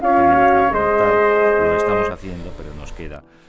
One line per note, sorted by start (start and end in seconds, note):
0.00 0.72 C#4
0.00 0.33 F4
0.00 0.74 C#5
0.00 0.71 F5
0.33 0.69 F#4
0.71 2.15 G#3
0.71 2.13 G#4
0.71 2.17 C5
0.71 2.14 D#5